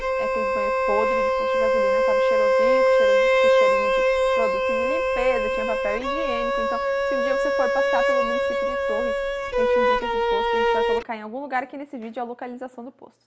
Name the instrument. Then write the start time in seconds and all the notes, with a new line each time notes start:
violin
0.00 C5
6.03 C#5
9.52 B4
10.01 A#4